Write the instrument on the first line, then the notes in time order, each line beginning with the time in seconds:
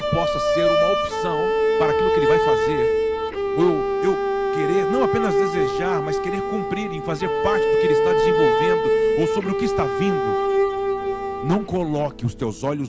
violin
0.00 D5
1.10 A4
3.34 G4
7.19 A4
9.43 G4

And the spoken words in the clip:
possa ser uma opção para aquilo que Ele vai fazer, ou eu querer, não apenas desejar, mas querer cumprir em fazer parte do que Ele está desenvolvendo, ou sobre o que está vindo. Não coloque os teus olhos